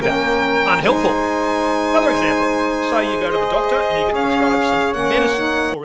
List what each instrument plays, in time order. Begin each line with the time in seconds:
0.00 double bass A#3, saxophone C#4, flute A#4, violin G5
0.82 double bass G#3, saxophone D#4, flute C5, violin G#5
3.30 saxophone G#4, violin D#5
4.12 double bass C#4, flute C#5, violin F5
4.93 double bass A#3, saxophone C#4, violin F#5
5.35 saxophone D#4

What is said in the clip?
about. Unhelpful. Another example Say you go to the doctor and you get prescribed some medicine for